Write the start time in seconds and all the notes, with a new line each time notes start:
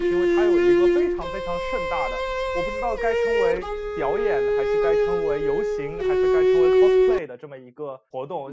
0.00 F4
1.22 C5
2.97 A#4
3.61 G#4
6.00 F#4